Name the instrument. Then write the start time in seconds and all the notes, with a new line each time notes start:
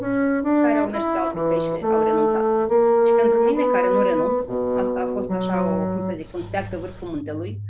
bassoon
0.00 C#4
0.43 D4
0.93 E4
1.34 E3
1.81 A3
2.68 A#3
3.54 B3
4.47 B2
5.28 F#3